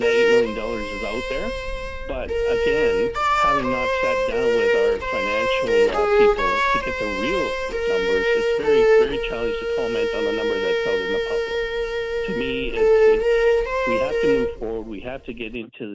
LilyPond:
\new Staff \with { instrumentName = "viola" } { \time 4/4 \tempo 4 = 132 ais'4 c''2.~ | c''4 ais'2 d''4 | c''4. ais'4. c''4~ | c''8 ais'8 gis'4 cis''4 c''4~ |
c''4 ais'2 a'4 | ais'1~ | ais'1 | a'4 ais'4 c''4 ais'4 | }